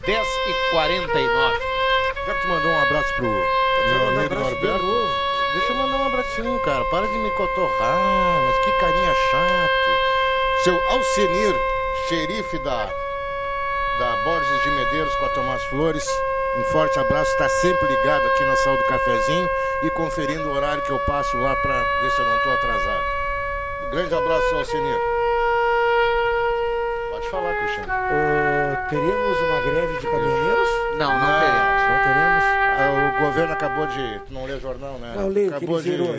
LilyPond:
\new Staff \with { instrumentName = "oboe" } { \time 4/4 \tempo 4 = 56 c''4 ais'8 c''8 cis''4 c''4 | cis''2 c''2~ | c''1 | cis''2. c''4~ |
c''2. cis''4~ | cis''2~ cis''8 b'8 ais'4~ | ais'4. gis'8 fis'4 b'4 | ais'4 g'2. | }